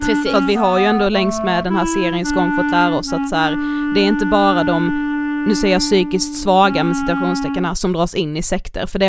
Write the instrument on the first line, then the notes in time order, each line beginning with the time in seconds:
clarinet
0.00 D4
0.24 C#4
0.52 B3
1.11 A3
1.67 E4
2.20 D4
3.03 C#4
3.30 D4
6.62 C#4